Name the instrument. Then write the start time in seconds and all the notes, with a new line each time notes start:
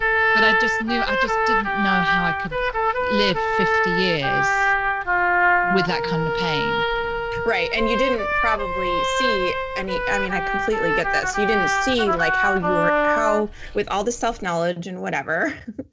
oboe
0.00 A4
0.87 G4
1.07 C5
1.27 A4
1.64 G4
2.51 B4
2.73 A4
2.94 B4
3.34 A4
4.21 G4
5.05 F4
5.88 A#4
7.76 C5
8.17 D5
8.58 C5
9.87 B4
10.28 G4
10.71 A4
11.03 G4
11.22 F#4
11.33 G4
11.97 F#4
12.06 E4
12.17 F#4
12.61 D4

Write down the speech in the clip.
but I just knew I just didn't know how I could live 50 years with that kind of pain. Yeah. Right. And you didn't probably see any I mean, I completely get this. You didn't see like how you were how with all the self-knowledge and whatever